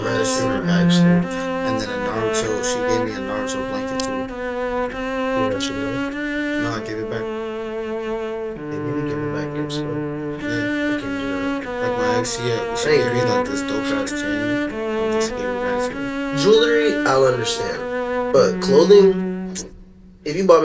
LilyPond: \new Staff \with { instrumentName = "cello" } { \time 4/4 \tempo 4 = 98 c'4 f4 c'4 b8 a8 | b4 c'2 b4 | c'4 cis'4 d'4 a4~ | a2 d2~ |
d4 d'4 cis'4 b4 | ais4 b4 cis'4 d'4 | a4 b4 cis'4 d'4 | ais4 b4 fis2 | }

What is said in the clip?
I might have seen right actually. And then a Naruto, she gave me a Naruto blanket too. Yeah, shit away. No, I gave it back. They need to give it back gifts, bro. Yeah. I can't do that. Like my ex, she, she gave me like this dope ass chain. I just gave it back to her. Jewelry, I'll understand, but clothing. If you bought